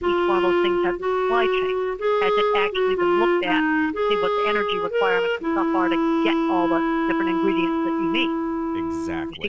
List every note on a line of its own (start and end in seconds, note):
0.01 0.99 F4
0.99 1.97 F#4
1.99 2.72 G#4
2.72 2.96 F#4
2.96 3.43 F4
3.43 3.93 D#4
3.93 4.90 G#4
4.90 5.39 A#4
5.41 9.34 E4